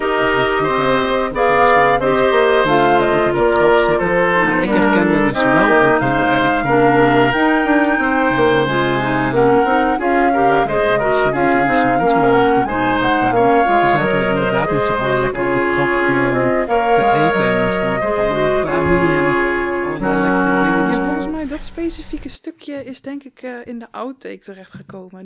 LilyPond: <<
  \new Staff \with { instrumentName = "flute" } { \time 4/4 \tempo 4 = 90 dis''2 f''4 dis''4 | f''8 dis''8 d''4 c''4 ais'4 | dis''4 f''2 g''4~ | g''4 gis''4 fis''4 f''4 |
dis''4 f''4. fis''8 gis''8 fis''8 | f''4 dis''2 cis''4~ | cis''8 dis''8 f''4 dis''2 | cis''2 ais'2 | }
  \new Staff \with { instrumentName = "oboe" } { \time 4/4 ais'4 c''4 d''4 c''4~ | c''4 ais'4 a'4 ais'8 a'8 | g'4 c''4 ais'2 | c''2 ais'4 gis'8 ais'8 |
c''8 ais'8 gis'4 ais'4 c''4 | cis''4. c''16 ais'16 c''4 gis'4~ | gis'4 cis''2 c''4 | gis'2 fis'2 | }
  \new Staff \with { instrumentName = "clarinet" } { \time 4/4 g'2 gis'4 g'4 | f'2~ f'8 dis'8 d'4 | dis'2 d'4 dis'4~ | dis'4 f'8 dis'8 cis'8 dis'8 f'8 g'8 |
gis'8 fis'8 f'8 dis'8 cis'4 dis'4 | cis'8 f'8 ais'4 gis'8 fis'8 f'4~ | f'4 ais'2 gis'8 fis'8 | f'2 cis'2 | }
  \new Staff \with { instrumentName = "bassoon" } { \time 4/4 dis'4 c'4 b4 c'8 ais8 | a4 ais4 f4 g4 | c'8 ais8 gis4 ais4 dis'8 d'8 | c'8 ais8 gis4 ais8 c'8 cis'4 |
gis4 cis'8 c'8 ais4 gis4 | ais8 gis8 fis4 gis4 cis4 | cis'8 c'8 ais8 gis8 fis4 gis4 | cis2 fis2 | }
>>